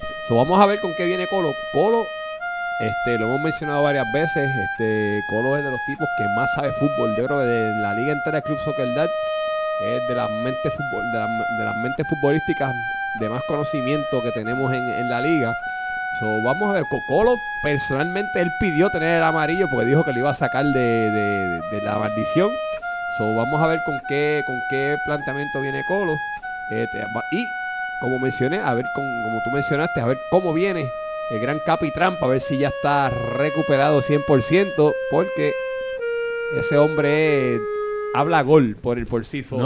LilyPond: \new Staff \with { instrumentName = "clarinet" } { \time 4/4 \tempo 4 = 50 dis''2 f''4 g''4 | gis''4 f''8 dis''8 f''4 dis''4~ | dis''4 f''4 g''4 dis''4 | f''4 fis''4 gis''4 fis''4~ |
fis''4 f''4 dis''4 f''4 | fis''4 gis''4 fis''2 | f''4 dis''2 cis''4~ | cis''4 c''4 ais'4 gis'4 | }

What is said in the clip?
So, vamos a ver con qué viene Colo. Colo, este, lo hemos mencionado varias veces, este, Colo es de los tipos que más sabe fútbol. Yo creo de la liga entera de Club Soccer Dad es de las mentes de, la- de las mentes futbolísticas de más conocimiento que tenemos en, en la liga. So, vamos a ver, Co- Colo personalmente él pidió tener el amarillo porque dijo que lo iba a sacar de, de- de la maldición. So, vamos a ver con qué, con qué planteamiento viene Colo. Te- va- y como mencioné, a ver con, como tú mencionaste, a ver cómo viene el gran Capi Trampa, a ver si ya está recuperado 100%, porque ese hombre habla gol por el por sí solo.